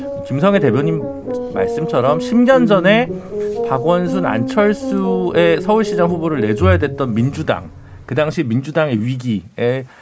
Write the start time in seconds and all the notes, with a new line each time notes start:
0.00 C#4
0.52 G#3
0.99 C#4
1.27 B3
1.54 A#3
2.04 B3
2.52 E3
3.07 F#3
3.30 G#3
3.55 A#3
4.05 C4
4.55 C#4
4.80 C4
5.03 A#3
5.32 G#3
5.56 F#3
5.81 G#3
6.09 F#3
6.32 G#3
6.58 F#2
6.82 C#3